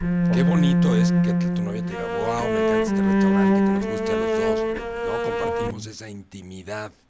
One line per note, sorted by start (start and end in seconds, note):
0.01 1.90 F3
1.90 2.38 A#3
2.40 2.87 A3
2.87 3.81 G3
3.81 4.76 A3
4.77 5.71 A#3